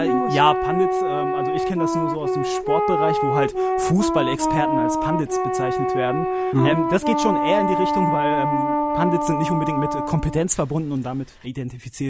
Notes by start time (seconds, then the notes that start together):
0.00 F#4
1.72 E4
2.19 F#4
2.62 G#4
3.50 F#4
3.94 E4
4.36 D#4
5.25 F#4
6.53 E4
6.98 D4